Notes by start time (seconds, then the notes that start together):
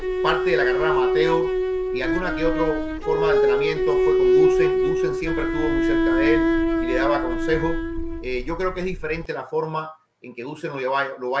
0.00 F#4
2.03 E4
2.22 D#4
3.02 G#4
3.74 F#4
5.24 E4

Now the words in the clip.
parte de la carrera amateur y alguna que otra forma de entrenamiento fue con Gusen. Gusen siempre estuvo muy cerca de él y le daba consejos. Eh, yo creo que es diferente la forma en que Gusen lo, lleva- lo va